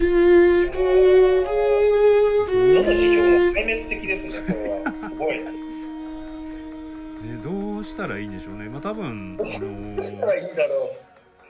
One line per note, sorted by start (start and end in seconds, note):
0.00 0.69 F4
0.73 1.44 F#4
1.46 2.47 G#4
2.47 2.83 F#4
2.85 3.56 F4
3.56 9.98 D#4